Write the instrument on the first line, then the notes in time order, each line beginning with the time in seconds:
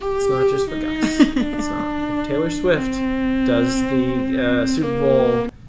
viola
0.00 G4
0.67 D#4
1.37 D4
2.75 C4
4.82 A#3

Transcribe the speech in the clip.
It's not just for guys. It's not. If Taylor Swift does the uh, Super Bowl